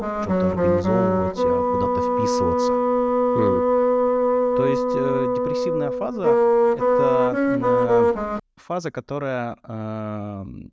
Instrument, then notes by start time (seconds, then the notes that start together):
bassoon
0.00 G#3
0.28 F#3
0.55 F3
0.83 F#3
1.34 B3
6.22 A#3
6.78 B3
7.31 C#4
7.61 B3
7.86 A#3
8.14 G#3